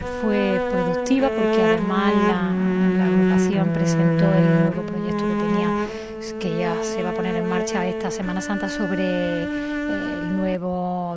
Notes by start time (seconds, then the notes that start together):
0.00 B3
1.19 A3
1.78 G#3
2.35 F#3
3.54 E3
4.73 G#3
5.88 A3
8.24 D4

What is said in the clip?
fue productiva, porque además la, agrupación presentó el nuevo proyecto que tenían, que ya se va a poner en marcha esta Semana Santa sobre eh, el nuevo